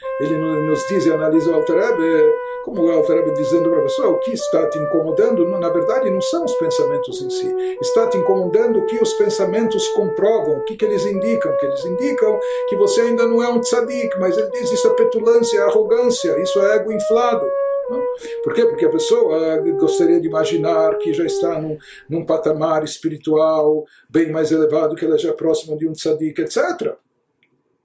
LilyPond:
\new Staff \with { instrumentName = "horn" } { \time 4/4 \tempo 4 = 89 c''2 b'2 | c''2~ c''8 d''4 c''8~ | c''4. b'4 fis'4 b'8~ | b'8 a'2.~ a'8 |
b'8 cis''4 b'2~ b'8~ | b'8 cis''4 b'4 ais'4 b'8 | cis''4 dis''8 cis''4 b'8 ais'4~ | ais'4 g'4 gis'4. g'8 | }